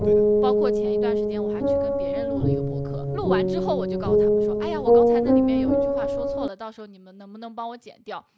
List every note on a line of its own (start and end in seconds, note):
0.00 1.60 G#3
1.60 2.41 C#4
2.42 3.23 C#3
3.24 4.05 F#3
4.05 4.85 G#3
4.85 5.25 A#3
5.26 5.67 C4
5.68 6.48 C#4